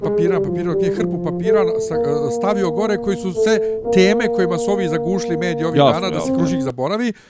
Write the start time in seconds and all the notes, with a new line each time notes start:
0.01 G#3
0.24 G3
0.47 F3
0.71 G3
0.96 F3
1.43 A3
1.90 A#3
3.34 A3
3.84 A#3
6.24 C4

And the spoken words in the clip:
papira na papira, dok je hrpu papira stavio gore, koji su sve teme kojima su ovi zagušli mediji ovih jasno, dana, da se Krušik zaboravi,